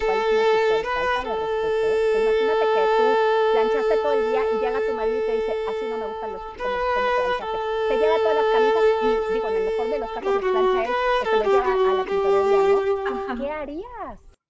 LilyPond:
\new Staff \with { instrumentName = "violin" } { \time 4/4 \tempo 4 = 144 a'2 b'4 a'4~ | a'1~ | a'1~ | a'2.~ a'8. b'16~ |
b'4.~ b'16 a'2~ a'16~ | a'1~ | a'8 g'8 fis'4 b'4 a'8 g'8 | fis'4 g'2. | }